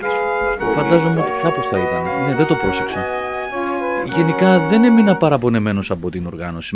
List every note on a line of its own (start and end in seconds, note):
0.00 0.58 G#3
0.00 0.57 G#4
0.00 0.57 B4
0.00 0.59 F5
0.57 1.17 F#3
0.57 1.15 C#4
0.57 1.14 A#4
0.57 1.16 F#5
1.14 1.75 A#3
1.14 3.49 F#4
1.14 1.73 C#5
1.73 2.05 B3
1.73 2.33 B4
1.73 2.02 D#5
2.05 2.30 C#4
2.05 2.31 F5
2.30 2.59 D#4
2.30 2.91 A#4
2.30 2.89 F#5
2.60 2.89 C#4
2.90 3.49 B3
2.90 3.49 D#5
2.90 4.07 G#5
3.49 4.08 C#4
3.49 4.07 F4
3.49 3.78 C#5
3.78 4.07 B4
4.07 5.24 F#3
4.07 5.24 C#4
4.07 5.26 A#4
4.07 5.24 F#5